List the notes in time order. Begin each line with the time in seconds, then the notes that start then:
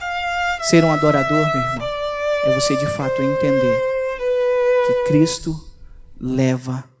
0.00 F5
0.59 E5
1.79 D5
3.01 C5
4.18 B4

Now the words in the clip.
Ser um adorador, meu irmão, é você de fato entender que Cristo leva